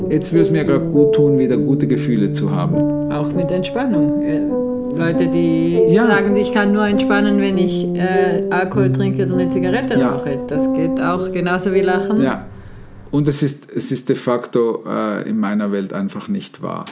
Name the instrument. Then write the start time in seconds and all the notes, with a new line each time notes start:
tuba
0.00 F#3
0.33 G3
0.65 E3
0.93 A3
1.49 D3
2.72 D4
3.34 C#4
3.90 D4
4.49 B3
5.12 C4
5.73 A3
6.28 B3
6.92 C4
7.54 F3
8.11 G3
8.73 C3
9.31 C4
9.91 B3
10.53 C4
11.14 F#3
11.71 G3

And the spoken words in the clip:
Jetzt würde es mir gerade gut tun, wieder gute Gefühle zu haben. Auch mit Entspannung. Leute, die ja. sagen, ich kann nur entspannen, wenn ich äh, Alkohol trinke oder eine Zigarette ja. rauche. Das geht auch genauso wie Lachen. Ja. Und es ist, es ist de facto äh, in meiner Welt einfach nicht wahr.